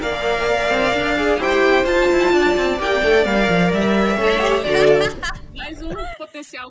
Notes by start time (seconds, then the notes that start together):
0.00 A#3 A#4 D5 F5
0.69 C4
0.93 D4
1.16 G#4
1.38 E4 G4 C5 G5
1.84 F4 A5
2.11 E4
2.32 D4 D5
2.56 C4
2.78 A#3 G4 G5
3.02 A3 A4
3.25 G3 A#4 F5
3.49 F3
3.73 G3 E5
4.16 A3 A4 C#5
4.40 G4
4.63 D3 F#4 A4 D5